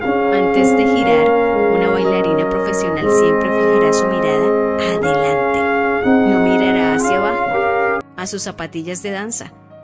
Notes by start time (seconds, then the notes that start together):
0.00 C#4 G#4 F5
0.54 C4
1.01 A#3 A#4
1.53 G#3
1.99 F#3 D#5
3.01 G#3 C4 G#4
5.00 C#4 F5
6.02 C4 D#4 F#5
6.98 C#4 F4 F5
7.51 G4 A#4